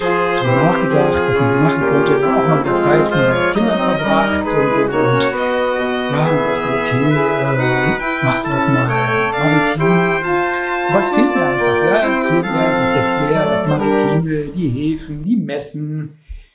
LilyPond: <<
  \new Staff \with { instrumentName = "violin" } { \time 4/4 \tempo 4 = 135 c''2 gis'2 | g'2 f'4 c''8 cis''8 | dis''2 b'4 cis''4 | dis''2 e''2~ |
e''4 fis''4 g''4 a''4 | g''4 f''4 g''4 a''4~ | a''2 g''2 | f''2 d''8. c''16 ais'4 | }
  \new Staff \with { instrumentName = "trumpet" } { \time 4/4 gis'4 g'4. f'4.~ | f'4 e'4 c'4 f'4 | dis'4 ais'4 gis'4 fis'4~ | fis'2 gis'2 |
b'2. a'4 | cis''4 d''4 c''2~ | c''4 d''2 c''8 g'8 | a'2. g'4 | }
  \new Staff \with { instrumentName = "saxophone" } { \time 4/4 f'4 c'2 cis'4~ | cis'4 c'8 ais8 gis2 | ais8 c'8 cis'8 dis'4 e'8 dis'8 cis'8 | b1 |
gis'4 fis'4 e'2 | a'2 g'4 f'4~ | f'2. e'4 | c'2 a4 d'4 | }
  \new Staff \with { instrumentName = "bassoon" } { \time 4/4 f4 e4 f4 cis4 | ais,4 c4 f,4 f4 | fis4 g4 gis4 ais4 | b4 b,4 e2 |
e'4 dis'4 e'4 cis'4 | a4 d'4 e'4 f'4~ | f'8 e'8 d'8 c'8 ais4 c'4 | f2 fis4 g4 | }
>>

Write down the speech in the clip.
drüber nachgedacht, was man so machen könnte, auch mal wieder Zeit mit meinen Kindern verbracht und so. Und ja, dann dachte ich, okay, äh, machst du doch mal maritim. Aber es fehlt mir einfach, ja, es fehlt mir einfach der Flair, das Maritime, die Häfen, die Messen,